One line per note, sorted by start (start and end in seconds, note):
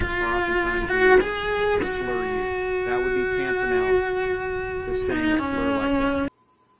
0.00 0.88 F4
0.88 1.18 F#4
1.20 1.80 G#4
1.82 5.11 F#4
5.11 5.38 D#4
5.38 6.28 C#4